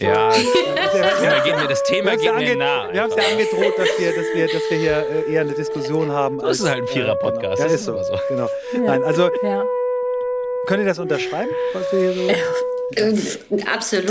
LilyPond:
\new Staff \with { instrumentName = "horn" } { \time 4/4 \tempo 4 = 148 a'4 b'8 cis''8 d''2 | cis''4 a'4 b'4 a'4~ | a'1~ | a'1~ |
a'16 b'4 cis''4 b'4 cis''8.~ | cis''4~ cis''16 b'2~ b'8.~ | b'2. fis'4 | b'4 cis''4 b'2 | }